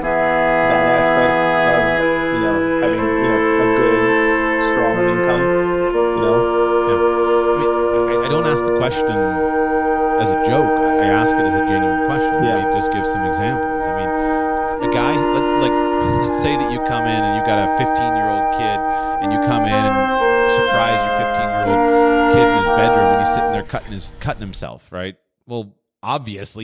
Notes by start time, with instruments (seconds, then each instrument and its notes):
0.00 bassoon E3, clarinet B3, oboe G#4, flute E5
1.98 clarinet E4, flute B4
2.96 bassoon A3, oboe A4, flute C5
4.92 bassoon F3, clarinet F4
5.92 bassoon A#3, oboe A#4, flute D5
7.89 bassoon A#2
8.89 bassoon D#3, clarinet D#4, flute G5
13.77 bassoon D#4
14.78 bassoon D4, clarinet F4, flute A#5
16.26 flute G#5
16.72 bassoon D#4, clarinet D#4, flute G5
19.20 bassoon D4
19.68 bassoon C4, oboe C5
20.18 bassoon A#3
20.65 bassoon G#3, flute F5
21.64 bassoon A#3, clarinet D4, oboe A#4
22.63 bassoon D#3, clarinet A#3, flute G5